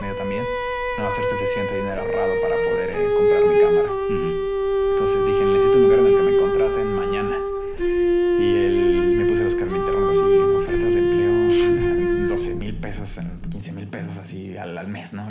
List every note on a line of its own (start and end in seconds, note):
0.00 1.94 B4
1.96 2.93 A#4
2.93 3.87 G#4
3.87 7.74 G4
7.79 9.69 F4
9.69 10.66 G4
10.66 12.60 F4